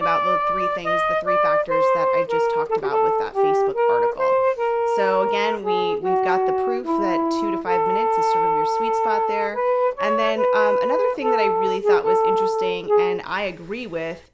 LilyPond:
\new Staff \with { instrumentName = "saxophone" } { \time 4/4 \tempo 4 = 145 d''2 dis''4 d''4 | c''4. ais'4 a'16 g'16 a'4 | g'4 ais'4 c''4 ais'4~ | ais'4. gis'4 fis'4.~ |
fis'8 e'2 a'4.~ | a'2. b'4 | cis''4 b'2 a'4~ | a'8 gis'8 a'2 gis'4 | }